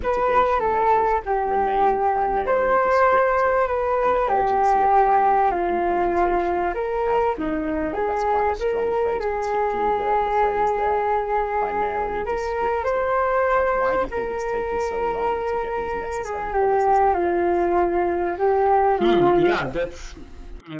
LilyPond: \new Staff \with { instrumentName = "flute" } { \time 4/4 \tempo 4 = 98 b'4 a'4 g'2 | c''2 b'4 g'4~ | g'4 f'2 ais'4 | dis'4 gis'4 ais'4 gis'4~ |
gis'1 | ais'4 c''2 ais'4~ | ais'2~ ais'8 gis'8 g'4 | f'2 g'4 f'4 | }